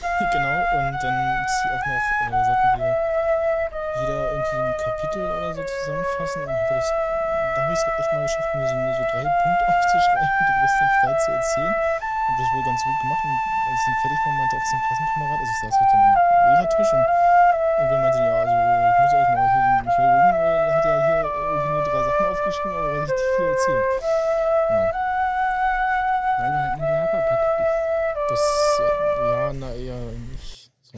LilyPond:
\new Staff \with { instrumentName = "flute" } { \time 4/4 \tempo 4 = 65 f''4 fis''4 gis''8 fis''8 e''4 | dis''2 cis''4 e''4~ | e''2 f''4 g''4 | e''4 a''2.~ |
a''4 g''8 f''8 e''8 f''8 e''4 | f''4 g''8 f''8 e''4 d''4~ | d''4 c''4 e''4 fis''4~ | fis''4 e''4. d''4. | }